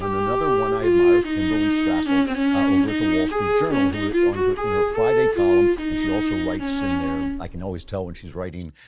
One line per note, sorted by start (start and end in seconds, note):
0.00 0.82 G4
0.82 1.23 F4
1.24 2.06 D#4
2.06 2.26 C#4
2.27 2.35 C4
2.35 2.86 C#4
2.87 3.29 D#4
3.30 3.70 G#4
3.70 3.91 C#4
3.93 4.12 D#4
4.12 4.33 F4
4.34 4.54 F#4
4.56 4.94 G#4
4.94 5.35 A4
5.35 5.76 F4
5.77 6.59 D#4
6.59 7.42 C#4